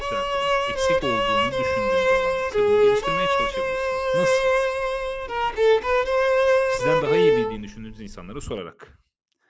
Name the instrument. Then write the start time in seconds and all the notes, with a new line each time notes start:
violin
0.00 C#5
0.76 C5
1.02 C#5
1.51 C5
2.52 G#4
3.02 C#5
3.52 C5
5.27 A#4
5.56 A4
5.82 B4
6.05 C5
6.78 B4
7.05 A4